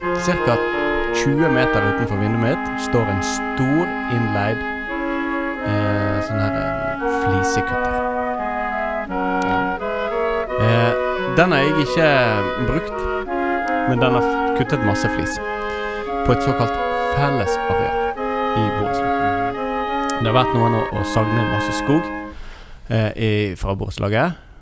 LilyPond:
<<
  \new Staff \with { instrumentName = "flute" } { \time 4/4 \tempo 4 = 86 c''4 ais'2 gis'4~ | gis'2. cis''4 | dis''4 e''4 fis''4 dis''4~ | dis''8 e''8 fis''4 e''4 dis''4 |
cis''4 dis''2 f''4 | fis''4 gis''2 f''4~ | f''4 g''4 gis''4 f''4 | gis''4 ais''4 gis''2 | }
  \new Staff \with { instrumentName = "oboe" } { \time 4/4 gis'2 g'4 gis'4~ | gis'1~ | gis'2 fis'2 | gis'4 ais'4 b'8 cis''8 dis''8 b'8~ |
b'8 ais'8 b'4. ais'8 gis'4 | ais'4 gis'4 c''4 cis''4~ | cis''2 dis''4 cis''4 | dis''4. cis''8 c''2 | }
  \new Staff \with { instrumentName = "clarinet" } { \time 4/4 f'2 dis'8 cis'8 c'4~ | c'2. e'4 | dis'4 cis'2 b4~ | b4 cis'4 gis'4 fis'4~ |
fis'2 gis'8 fis'8 f'8 dis'8 | cis'4 dis'4 gis'2~ | gis'4 ais'4 gis'2~ | gis'4 g'4 dis'2 | }
  \new Staff \with { instrumentName = "bassoon" } { \time 4/4 f8 dis8 d8 ais,8 dis4 gis4~ | gis2. cis'4 | c'4 cis'4 ais4 b4 | gis4 fis4 gis8 ais8 b4 |
fis4 b4 gis4 cis'8 c'8 | ais4 c'4 gis4 cis'4 | b4 ais4 c'4 cis'4 | c'8 cis'8 dis'4 gis2 | }
>>